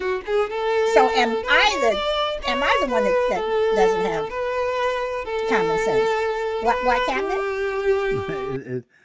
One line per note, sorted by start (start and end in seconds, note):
0.00 0.21 F#4
0.26 0.50 G#4
0.50 1.43 A4
1.43 1.67 B4
1.69 1.90 C#5
1.90 2.38 D5
2.42 2.88 C#5
2.88 3.34 B4
3.34 4.29 A4
4.29 5.24 B4
5.24 6.64 A4
6.64 7.12 B4
7.14 8.56 G4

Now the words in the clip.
So am I the am I the one that, that doesn't have common sense? Black Black Cabinet? It- it-